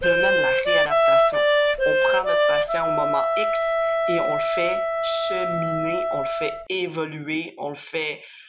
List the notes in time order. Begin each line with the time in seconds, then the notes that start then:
0.01 C5
0.65 D5
0.89 E5
1.32 D5
1.78 C5
2.23 D5
2.66 E5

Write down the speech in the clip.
domaine de la réadaptation. On prend notre patient au moment X et on le fait cheminer, on le fait évoluer, on le fait